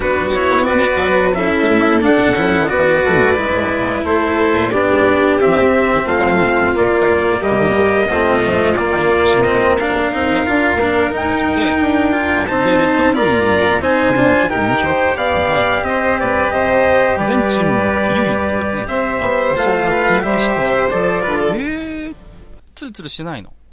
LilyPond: <<
  \new Staff \with { instrumentName = "trumpet" } { \time 4/4 \tempo 4 = 89 b'8 cis''8 d''4 e''4 fis''4 | d''2 c''4 d''4 | e''4 f''4 d''4 dis''4~ | dis''4 d''4 dis''8 f''4.~ |
f''8 g''2 a''4 ais''8~ | ais''8 gis''4 g''4 f''4 dis''8 | d''8 dis''4 d''2~ d''8 | e''4 f''4 e''4 d''4 | }
  \new Staff \with { instrumentName = "violin" } { \time 4/4 fis'4 b'4 a'2 | b'2 a'4 g'4~ | g'4 f'2 g'4 | f'2~ f'8 ais'4.~ |
ais'2~ ais'8 c''4 d''8~ | d''8 c''4 ais'8 c''8 d''4 c''8 | b'8 c''4 b'2~ b'8 | c''4. b'8 c''4. b'16 a'16 | }
  \new Staff \with { instrumentName = "cello" } { \time 4/4 d'8 e'8 fis'4 e'4 d'8 e'8 | fis'4 e'2 d'4 | c'2 ais2 | c'8 a8 ais4 c'8 d'8 dis'8 f'8 |
d'8 dis'4. f'8 dis'4 f'8~ | f'8 dis'8 f'8 g'2~ g'8~ | g'1~ | g'4 f'4 g'4 a'8 f'8 | }
  \new Staff \with { instrumentName = "bassoon" } { \time 4/4 b2 cis'4 d'8 cis'8 | b8 a8 gis4 a4 b4 | c'4 a4 ais4 g4 | a8 f8 ais2 c'8 d'8 |
ais8 dis'4 d'4 c'4 ais8~ | ais8 c'8 d'8 dis'4 b4 c'8~ | c'8 c4 g2~ g8 | c'8 b8 a4 g8 c8 f8 d8 | }
>>